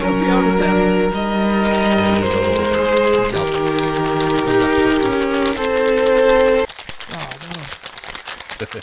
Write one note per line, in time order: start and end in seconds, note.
0.00 1.11 F#3
0.00 0.56 C#4
0.00 1.12 A#4
0.00 2.77 A#4
0.57 1.12 D4
1.12 2.22 G3
1.12 6.65 D#4
1.12 2.21 D#5
2.21 3.33 G#3
2.21 3.32 C5
2.77 3.32 G#4
3.32 4.45 D#3
3.32 5.54 G4
3.32 5.56 A#4
4.45 5.01 D#4
5.01 5.55 C#4
5.55 6.65 C4
5.55 6.65 A4
5.55 6.65 C5